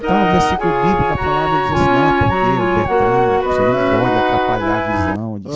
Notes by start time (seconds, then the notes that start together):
0.00 D#4 A#4 D#5 F#5
0.57 F4 G#4 C#5 G#5
1.15 F#4 A#5
1.70 C#4 F4 G#5
2.28 F#3 F#4 A#5
2.56 F4 G#5
2.85 A#3 F#4 F#5
3.40 B3 B4 D#5
3.73 C#4 E5
4.00 D#4 F#5
4.59 E4 G#5
4.88 D#4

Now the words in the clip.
Tal, o versículo bíblico da palavra, ele dizia assim, não, é porque o Detran, você não pode atrapalhar a visão.